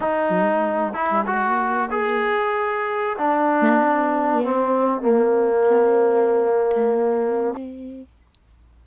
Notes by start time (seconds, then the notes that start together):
0.00 D#4
0.93 E4
1.26 F#4
1.90 G#4
3.18 D4
4.44 C4
5.01 A#3